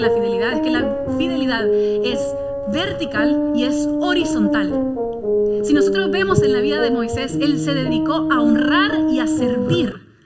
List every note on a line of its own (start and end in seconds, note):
0.00 0.51 A#3
0.51 0.77 D#4
0.79 1.06 C#4
1.06 1.57 C4
1.57 2.09 G#3
2.10 3.14 C#4
3.15 4.20 D4
4.20 4.43 D#4
4.43 4.69 D4
4.70 4.96 C4
4.96 5.22 A#3
5.22 5.74 G#3
5.74 6.26 G3
6.29 6.77 G#3
6.77 7.29 A#3
7.29 7.81 D#3
7.85 8.35 D#4
8.35 8.87 D4
8.88 9.38 D#4
9.38 9.90 B3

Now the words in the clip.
la fidelidad, es que la fidelidad es vertical y es horizontal. Si nosotros vemos en la vida de Moisés, él se dedicó a honrar y a servir,